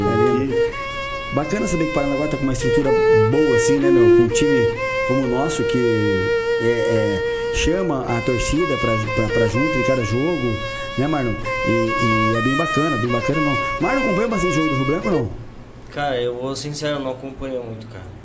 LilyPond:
\new Staff \with { instrumentName = "viola" } { \time 4/4 \tempo 4 = 126 gis'4 ais'8 cis''4. c''4~ | c''4. ais'8 a'4 ais'4 | f'4 ais'4 c''4 ais'4~ | ais'1~ |
ais'4 c''4 cis''4 c''8 ais'8 | c''4 cis''2. | c''4 cis''4 dis''4. cis''16 c''16 | cis''4 c''4 cis''4. c''16 ais'16 | }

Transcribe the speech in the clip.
É lindo. Que- Bacana saber que Paranaguá tá com uma estrutura boa assim, né, meu? Com um time como o nosso que é, é, chama a torcida pra junto em cada jogo, né, Marlon? E, e é bem bacana, bem bacana, não. Marlon acompanha bastante jogo do Rio Branco ou não? Cara, eu vou sincero, não acompanho muito, cara.